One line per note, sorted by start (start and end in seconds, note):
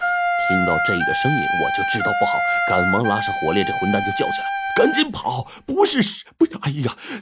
0.00 0.99 F5
0.99 1.99 G5
1.99 3.01 F5
3.03 5.07 G5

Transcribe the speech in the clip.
听到这个声音，我就知道不好，赶忙拉上火烈这混蛋就叫起来：“赶紧跑！不是十，不是，哎呀，